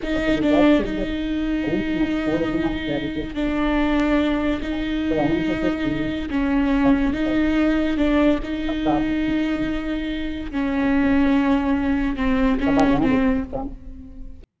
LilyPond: \new Staff \with { instrumentName = "viola" } { \time 4/4 \tempo 4 = 143 dis'4 d'4 dis'2~ | dis'1 | d'2. dis'4~ | dis'2. cis'4~ |
cis'4 dis'2 d'4 | dis'1~ | dis'4 cis'2.~ | cis'4 c'4 cis'4 c'4 | }